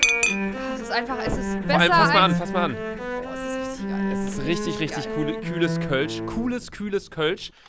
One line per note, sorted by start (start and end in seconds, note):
0.00 0.27 A#3
0.29 0.53 G3
0.53 0.80 C4
0.80 1.07 A#3
1.11 1.35 A3
1.35 1.62 G3
1.64 1.89 F3
1.89 2.15 E3
2.15 2.42 F3
2.43 2.70 G3
2.71 2.98 A3
2.98 3.23 B3
3.23 3.77 C4
3.78 4.32 G3
4.33 4.87 G#3
4.90 5.43 A3
5.43 5.96 E3
5.96 6.50 A2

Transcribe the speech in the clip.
Ach, Es ist einfach, es ist Vor besser allem, fass mal an, fass mal an. Oh, es ist richtig geil. Es ist richtig, richtig geil. cool, kühles Kölsch. Cooles, kühles Kölsch.